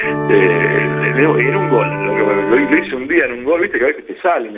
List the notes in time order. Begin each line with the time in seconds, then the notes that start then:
0.00 D3 A3 F#4 D5
1.42 D4 A4
1.91 G3 G4 B4